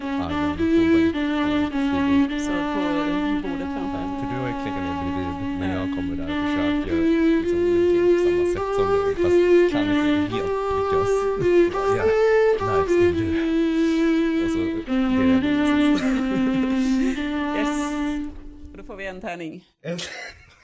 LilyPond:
\new Staff \with { instrumentName = "viola" } { \time 4/4 \tempo 4 = 105 cis'8 d'8 e'4 d'4 cis'4 | d'2 cis'2~ | cis'2. d'4 | e'4 f'2 g'4 |
f'4 d'4 g'2 | f'8 g'8 a'4 g'8 f'8 e'4~ | e'2 c'4 d'4 | c'2 d'2 | }